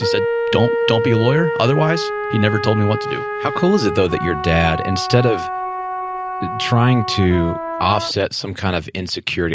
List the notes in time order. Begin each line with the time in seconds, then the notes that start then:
0.00 A#4
1.63 G#4
4.08 F#4
7.30 E4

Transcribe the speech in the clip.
He said, don't, don't be a lawyer. Otherwise, he never told me what to do. How cool is it though that your dad, instead of trying to offset some kind of insecurity.